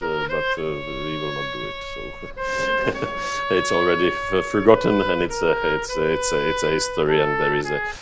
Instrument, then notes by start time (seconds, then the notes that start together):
oboe
0.01 A#4
0.29 C5
0.56 C#5
2.36 C5
2.93 C#5
4.69 B4
5.29 A#4
5.88 B4
7.07 A4
7.64 G#4